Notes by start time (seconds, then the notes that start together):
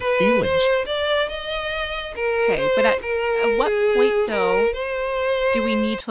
0.00 B4
0.42 C5
0.86 D5
1.29 D#5
2.15 A#4
2.57 C5
3.01 A#4
3.64 G#4
4.31 A#4
4.73 C5